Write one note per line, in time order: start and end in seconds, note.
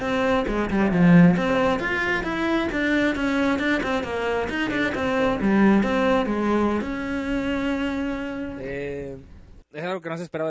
0.00 0.45 C4
0.47 0.70 G#3
0.70 0.91 G3
0.91 1.36 F3
1.36 1.79 C4
1.79 2.23 F4
2.23 2.68 E4
2.72 3.15 D4
3.15 3.59 C#4
3.59 3.81 D4
3.83 4.03 C4
4.03 4.48 A#3
4.49 4.70 D#4
4.70 4.93 D4
4.94 5.39 C4
5.41 5.82 G3
5.82 6.25 C4
6.25 6.81 G#3
6.81 8.60 C#4